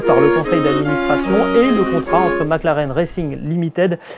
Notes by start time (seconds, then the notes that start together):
0.00 A#3 F4 A#4
0.06 C#5
0.41 C4 D#4 G#4 D#5
0.64 F#4
0.82 C#4 F4 F5
1.22 F#3 A#4 D#5
1.60 G#3 C4 G#4
1.82 F#4
2.04 C#3 G#3 F4 C#5